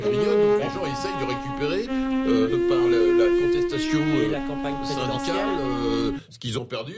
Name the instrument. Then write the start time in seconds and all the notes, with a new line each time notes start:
viola
0.01 G#3
0.61 C#4
1.86 C4
2.47 F4
3.70 D#4
4.34 C#4